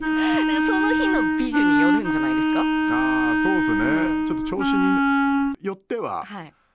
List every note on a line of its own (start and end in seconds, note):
0.00 1.50 D#4
1.50 2.01 D4
2.01 4.53 D#4
4.56 5.55 C#4